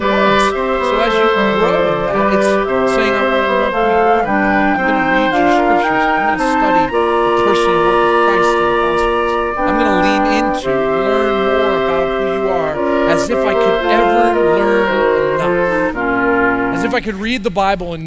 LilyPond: <<
  \new Staff \with { instrumentName = "flute" } { \time 4/4 \tempo 4 = 113 d''4 e''2 d''4~ | d''4 e''2 f''4 | g''2 f''4 g''4 | a''4 ais''2.~ |
ais''2 g''2 | e''1 | d''4 e''4 f''4 dis''8 cis''8 | c''2 ais'2 | }
  \new Staff \with { instrumentName = "oboe" } { \time 4/4 b'4 c''2. | b'4 c''2. | b'4 c''4. ais'4. | c''4 d''2.~ |
d''1 | c''1 | ais'4 c''2 ais'4~ | ais'4 a'4 f'2 | }
  \new Staff \with { instrumentName = "clarinet" } { \time 4/4 g'2 a'2 | g'2. a'4 | d'4 dis'4 f'4 dis'4~ | dis'4 f'2.~ |
f'2 d'2 | g'1 | f'4 g'4 f'2 | fis'4 f'8 dis'8 cis'2 | }
  \new Staff \with { instrumentName = "bassoon" } { \time 4/4 g4 c'8 b8 a8 g8 f4 | g4 c4 c'8 b8 a4 | g4 c'4 d'4 dis'4 | c'4 ais2.~ |
ais2 b2 | c'1 | cis'4 c'8 ais8 a4 ais4 | dis4 f4 ais,2 | }
>>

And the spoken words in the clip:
wants. So as you grow in that, it's saying, I want to know who you are, God. I'm going to read your scriptures. I'm going to study the person and work of Christ in the Gospels. I'm going to lean into, learn more about who you are as if I could ever learn enough. As if I could read the Bible and